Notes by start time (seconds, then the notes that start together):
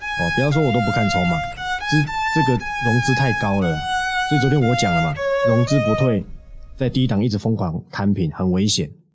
0.00 G#5
0.51 F5
1.57 F#5
1.80 G#5
2.06 A5
2.60 G#5
3.61 F#5
4.61 F5
5.16 C#5
5.66 D#5